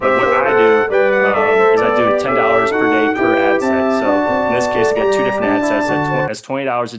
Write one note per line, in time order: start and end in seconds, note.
0.00 0.23 C4
0.00 0.43 G4
0.00 0.89 C5
0.00 0.46 E5
0.24 0.47 B3
0.43 0.90 A3
0.43 0.89 A4
0.43 0.91 F#5
0.89 1.35 G3
0.89 1.35 B4
0.89 1.57 D5
0.89 1.12 G5
1.12 1.34 F#5
1.34 1.80 A3
1.34 2.02 A4
1.34 1.77 E5
1.57 1.80 C5
1.77 2.25 B3
1.77 2.22 D5
1.77 2.25 D5
2.04 2.72 G4
2.26 2.70 C#4
2.26 3.18 A4
2.26 2.71 E5
2.70 3.15 D#4
2.70 3.15 F#4
2.70 3.14 F#5
3.14 3.60 E4
3.14 4.04 G4
3.14 3.62 B4
3.14 3.59 G5
3.60 4.03 C4
3.60 4.06 E5
3.60 4.95 A5
4.03 4.25 D4
4.03 4.94 F#4
4.03 6.09 D5
4.28 4.50 C4
4.50 4.72 B3
4.75 4.97 A3
4.95 5.42 G3
4.95 5.61 G4
4.95 5.40 A#5
5.41 5.88 D4
5.41 6.28 A5
5.61 5.83 E4
5.87 6.28 D3
5.87 6.28 F#4
6.09 6.28 C5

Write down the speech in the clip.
But what I do um, is I do ten dollars per day per ad set. So in this case, I get two different ad sets at tw- twenty dollars a